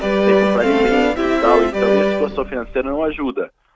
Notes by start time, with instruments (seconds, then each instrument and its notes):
0.00 cello G3, viola G4, violin B4 D5
0.57 cello A3, viola C4, violin A4 F5
0.89 cello B3, viola D4
1.16 cello C4, viola E4, violin G4 E5
1.41 viola F4, violin A4
1.71 cello G3, viola G4, violin B4 D5